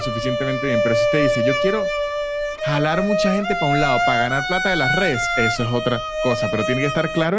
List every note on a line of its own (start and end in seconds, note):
0.00 2.57 D5
2.58 3.43 D#5
3.43 4.28 F5
4.28 5.14 F#5
5.14 5.56 F5
5.56 7.27 D#5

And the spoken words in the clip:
suficientemente bien, pero si usted dice, yo quiero jalar mucha gente para un lado, para ganar plata de las redes, eso es otra cosa, pero tiene que estar claro